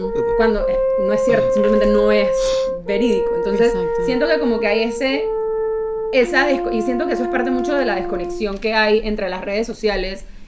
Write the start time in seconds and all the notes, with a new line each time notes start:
0.00 A#4
0.58 C5
2.86 A#4
5.09 A4
6.22 F4